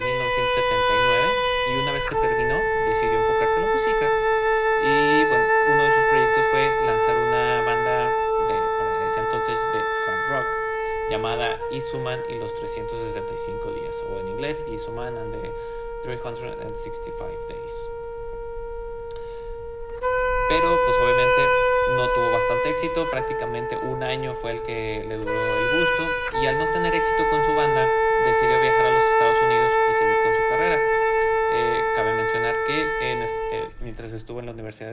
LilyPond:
\new Staff \with { instrumentName = "oboe" } { \time 4/4 \tempo 4 = 57 b'2 a'2~ | a'1~ | a'2. ais'4~ | ais'1~ |
ais'2. b'4~ | b'2 a'2 | b'4 a'2.~ | a'1 | }